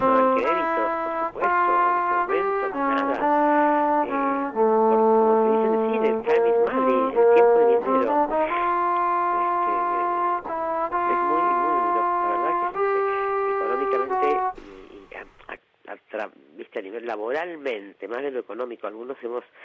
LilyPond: \new Staff \with { instrumentName = "trombone" } { \time 4/4 \tempo 4 = 132 c'4 e'2 f'4~ | f'4 g'4 cis'4 d'4~ | d'4 cis'4 a2~ | a4.~ a16 ais4 c'4 ais16~ |
ais4~ ais16 c'8 d'8 dis'8 f'4~ f'16~ | f'2. e'4 | f'1 | g'2. fis'4 | }